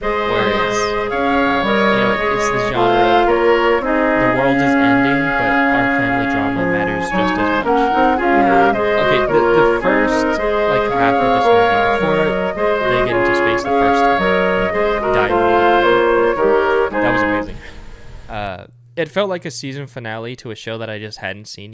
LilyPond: <<
  \new Staff \with { instrumentName = "flute" } { \time 4/4 \tempo 4 = 110 dis''2 f''4 dis''4~ | dis''4 f''4 cis''4 dis''4 | f''1 | gis''2 fis''4 f''4 |
dis''4 cis''4 dis''2 | f''2 dis''2 | cis''4 f''4 dis''2 | f''4 cis''2 c''4 | }
  \new Staff \with { instrumentName = "oboe" } { \time 4/4 c''2 cis''2~ | cis''4 c''4 ais'4 gis'4~ | gis'1~ | gis'4 cis''8 c''8 ais'4 gis'8 ais'8 |
c''4 ais'4 gis'8 ais'8 c''4 | cis''2. c''4 | gis'4 cis''2 c''8 ais'8 | c''2 ais'4 gis'4 | }
  \new Staff \with { instrumentName = "clarinet" } { \time 4/4 gis'2. ais'4 | gis'4 f'2 dis'4 | cis'1~ | cis'4 dis'4 cis'8 dis'8 f'8 g'8 |
gis'8 fis'8 f'4 dis'4 gis'4~ | gis'4 ais'2 gis'8 fis'8 | f'4 gis'4 ais'4 gis'8 fis'8 | f'2 g'4 dis'4 | }
  \new Staff \with { instrumentName = "bassoon" } { \time 4/4 gis2 cis'4 g4 | gis4 a4 ais4 c'4 | cis'2 cis2 | f4 fis8 gis8 ais8 c'8 cis'4 |
gis4 ais4 c'4 gis4 | cis'8 c'8 ais8 gis8 fis4 gis4 | cis4 cis'4 fis4 gis4 | a4 ais4 dis4 gis4 | }
>>